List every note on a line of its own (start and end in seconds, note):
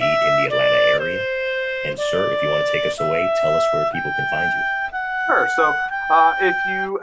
0.00 0.48 E5
0.49 0.98 D5
0.98 1.97 C5
1.97 2.96 D5
2.97 3.92 E5
3.92 4.90 G5
4.91 5.89 F#5
5.89 6.88 G5